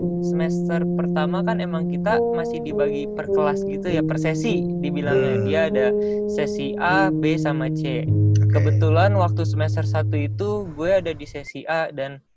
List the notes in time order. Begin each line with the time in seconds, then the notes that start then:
0.00 F3
2.08 A#3
2.69 G#3
3.26 G3
3.88 D#3
4.47 F3
5.08 G3
5.67 G#3
6.87 D#3
8.06 G#2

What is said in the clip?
semester pertama kan emang kita masih dibagi per kelas gitu ya, per sesi dibilangnya. Hmm. Dia ada sesi A, B, sama C. Oke. Kebetulan waktu semester 1 itu gue ada di sesi A dan